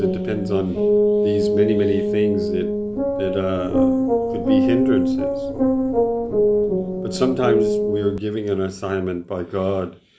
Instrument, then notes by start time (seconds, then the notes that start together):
tuba
0.00 F#3
0.74 G#3
2.96 C#4
3.73 C4
4.08 A#3
4.44 C4
5.18 C#4
5.58 C4
5.93 A#3
6.31 G#3
6.68 F#3
7.41 G#3